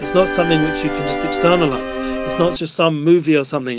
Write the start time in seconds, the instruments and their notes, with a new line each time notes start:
0.00 cello B3, viola D4, violin G4 G5
0.85 violin F5
1.69 viola C4, cello C4, violin D#5